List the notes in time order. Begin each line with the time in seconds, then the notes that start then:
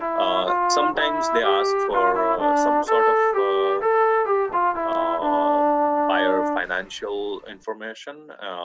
0.00 E4
0.46 F4
0.97 E4
1.43 G4
1.93 F4
2.15 E4
2.39 D4
2.87 A4
3.33 G4
3.81 A4
4.25 G4
4.52 F4
4.75 E4
5.21 D4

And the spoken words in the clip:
Uh, sometimes they ask for uh, some sort of uh, uh, buyer financial information.